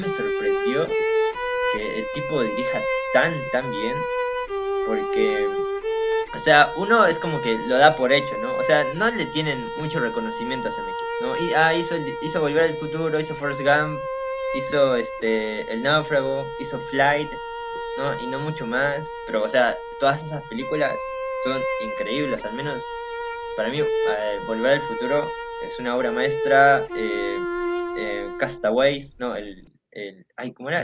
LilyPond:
\new Staff \with { instrumentName = "violin" } { \time 4/4 \tempo 4 = 67 g'4 a'8 b'8 c''2 | b'4 g'4. a'8 ais'4~ | ais'4 c''4 ais'2~ | ais'2. c''4~ |
c''4 ais'2.~ | ais'2. c''4~ | c''4 ais'4. a'8 ais'4~ | ais'4 a'4 f'2 | }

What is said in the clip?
me sorprendió que el tipo dirija tan, tan bien, porque, o sea, uno es como que lo da por hecho, ¿no? O sea, no le tienen mucho reconocimiento a Zemeckis, ¿no? Y, ah, hizo, hizo Volver al Futuro, hizo Forrest Gump, hizo este, El Náufrago, hizo Flight, ¿no? Y no mucho más, pero, o sea, todas esas películas son increíbles, al menos para mí, eh, Volver al Futuro es una obra maestra, eh, eh, Castaways, ¿no? El, el, ay, ¿cómo era?